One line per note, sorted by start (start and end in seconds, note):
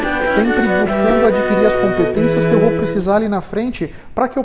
0.00 0.25 B3
0.00 0.21 D4
0.00 0.45 B4
0.00 0.45 G5
0.25 0.45 C#4
0.25 0.44 E4
0.44 0.64 D4
0.44 0.86 F#4
0.44 0.66 A4
0.44 0.86 F#5
0.64 0.85 B3
0.64 0.88 D5
0.86 1.09 G3
0.86 1.30 G4
0.86 1.94 B4
0.86 1.29 E5
1.10 1.29 A3
1.29 1.72 B3
1.29 2.15 F#4
1.29 2.14 D#5
1.74 2.15 B2
1.95 2.16 A4
2.14 3.00 E3
2.14 3.00 E4
2.14 3.01 G#4
2.14 2.99 B4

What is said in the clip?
sempre buscando adquirir as competências que eu vou precisar ali na frente para que eu